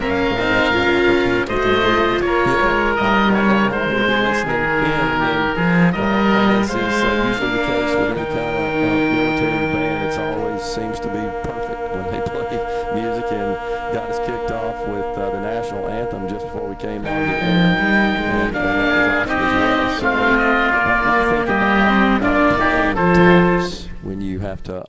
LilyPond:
<<
  \new Staff \with { instrumentName = "oboe" } { \time 4/4 \tempo 4 = 81 f''2 dis''4 cis''4 | dis''8 cis''8 c''4 ais'2 | dis''4 f''2 g''4~ | g''2 f''2~ |
f''1~ | f''2. g''4~ | g''4 f''4 dis''4 f''8 dis''8 | d''4 dis''4 d''4 c''4 | }
  \new Staff \with { instrumentName = "oboe" } { \time 4/4 ais'2 c''4 ais'4~ | ais'4. gis'4. g'8 gis'8 | ais'4 c''4 ais'2~ | ais'1~ |
ais'1~ | ais'1~ | ais'4. gis'8 g'4 f'4~ | f'4 g'4 f'8 g'8 a'4 | }
  \new Staff \with { instrumentName = "viola" } { \time 4/4 cis'8 dis'8 f'4 fis'8 f'4. | dis'1~ | dis'2 d'4 dis'4~ | dis'2 d'2~ |
d'1~ | d'2. dis'4~ | dis'4 d'4 dis'4 c'4 | ais4. c'8 d'8 dis'8 f'4 | }
  \new Staff \with { instrumentName = "cello" } { \time 4/4 ais8 c'8 cis'4 a4 ais8 gis8 | g4 gis4 dis4. f8 | g4 gis4 ais4 dis4~ | dis2 ais2~ |
ais1~ | ais2. dis8 f8 | g8 gis8 ais4 c'4 a4 | ais4 g4 ais4 f4 | }
>>